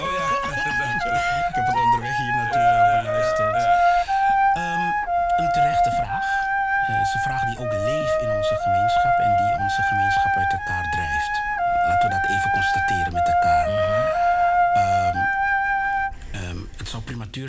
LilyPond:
\new Staff \with { instrumentName = "flute" } { \time 4/4 \tempo 4 = 119 cis''4 gis''4 f''4 fis''8 ais''8 | gis''4 f''4 dis''4 f''4 | g''4 gis''4 f''2 | g''2. dis''4~ |
dis''4 f''2 g''4~ | g''4 gis''2 f''4 | g''2 f''4 dis''4 | f''2 g''2 | }